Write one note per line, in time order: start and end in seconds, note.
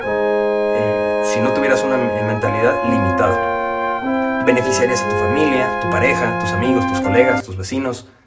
0.00 2.43 G#3
0.00 2.42 D#4
0.00 2.41 C5
0.00 3.20 G#5
2.42 2.83 C#4
2.42 4.02 F4
2.42 4.02 C#5
2.85 3.24 C4
3.24 4.01 A#3
3.24 4.45 G5
4.01 4.61 C4
4.01 4.84 E4
4.01 7.40 C5
4.45 6.63 G#5
4.62 5.02 G3
4.85 7.02 F4
5.02 5.82 G#3
5.83 6.63 F3
6.63 7.40 C4
6.63 7.03 G5
7.02 7.40 D4
7.02 7.40 F5